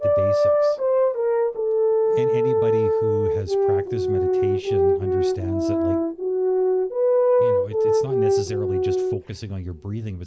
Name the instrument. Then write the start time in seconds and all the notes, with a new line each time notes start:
horn
0.00 D5
0.78 C5
1.14 A#4
1.55 A4
3.46 G4
3.86 F#4
4.63 G4
4.99 F#4
5.38 E4
6.18 F#4
6.90 B4
7.71 A4
8.07 G4
8.46 F#4